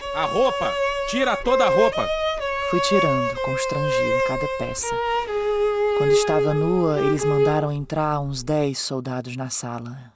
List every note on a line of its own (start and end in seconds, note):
0.00 1.44 C#5
1.46 1.92 C5
1.92 2.39 D#5
2.39 3.34 C#5
3.34 4.78 C5
4.82 5.27 A#4
5.27 6.93 G#4
6.93 7.17 G4
7.19 7.67 G#4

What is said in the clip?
A roupa! Tira toda a roupa! Fui tirando, constrangida, cada peça. Quando estava nua, eles mandaram entrar uns dez soldados na sala.